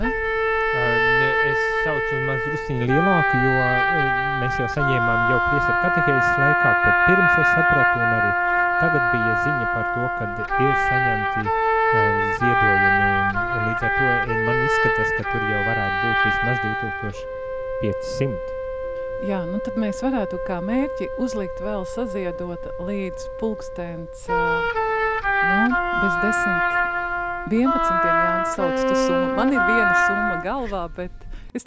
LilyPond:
\new Staff \with { instrumentName = "oboe" } { \time 4/4 \tempo 4 = 63 a'2. g'4~ | g'4 f'2.~ | f'2. g'4 | a'4 g'4 f'8 g'8 a'4 |
g'2 c''2~ | c''1~ | c''4. ais'8 a'8 g'8 f'4~ | f'4 e'4 c'4 f'4 | }